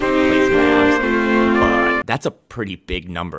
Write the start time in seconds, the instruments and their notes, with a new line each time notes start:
0.00 double bass C4, viola D#4, violin G4, trumpet C5
0.52 double bass A#3, viola D4
1.00 double bass A3, viola C4, violin F4
1.53 trumpet D5